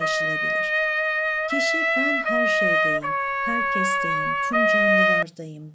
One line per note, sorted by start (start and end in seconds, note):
0.00 1.49 D#5
1.49 2.24 E5
2.25 3.00 D#5
3.02 4.52 C#5
4.52 5.23 D#5